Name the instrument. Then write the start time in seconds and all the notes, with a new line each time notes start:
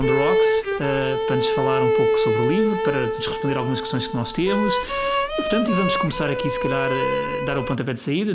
violin
0.01 A4
0.63 G4
0.81 A4
4.45 B4
4.87 C#5
5.29 D#5
5.67 C#5
6.11 B4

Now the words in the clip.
on the Rocks, uh, para nos falar um pouco sobre o livro, para nos responder algumas questões que nós temos. E portanto, e vamos começar aqui, se calhar, uh, dar o pontapé de saída.